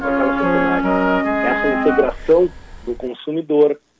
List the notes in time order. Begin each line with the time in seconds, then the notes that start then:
0.00 C#3 C#4 F4 C#5
0.41 F3 G#4
0.82 F#3 A#4 D#5
1.24 G#3 G#4
1.64 C4
1.86 F#4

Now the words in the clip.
para aquela sociedade. Essa integração do consumidor